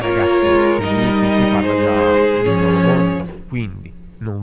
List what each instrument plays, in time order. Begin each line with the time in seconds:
0.00 cello A#3, viola F4, violin A#4 C#5
0.41 cello G#3
0.80 cello G3, viola D#4, violin D#5
1.62 cello G#3, violin G#4 C5
2.43 cello F3, viola C#4, violin C#5